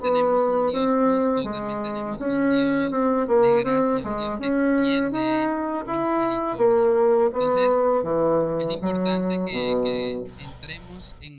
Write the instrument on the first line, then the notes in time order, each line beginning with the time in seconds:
bassoon
0.00 B3
0.72 C4
1.43 G#3
2.19 C#4
2.90 C4
3.27 A#3
3.63 C4
4.03 G#3
4.38 C#4
5.11 D#4
5.86 E4
6.57 A#3
7.32 B3
8.03 E3
8.81 F#3
9.50 B2